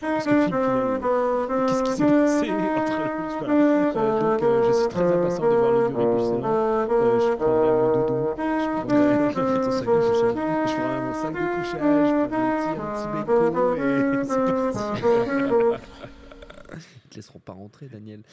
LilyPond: \new Staff \with { instrumentName = "bassoon" } { \time 4/4 \tempo 4 = 122 dis'8 d'8 c'4 b4 c'4 | d'4 dis'2 d'4 | a4 ais4 f4 ais4 | ais,4 a4 ais4 dis4~ |
dis4 dis'4 d'4 c'4 | ais4 dis'2 f'4 | d'4 dis'4 gis4 ais8 b8 | cis'4 c'4 gis8 ais8 cis'8 ais8 | }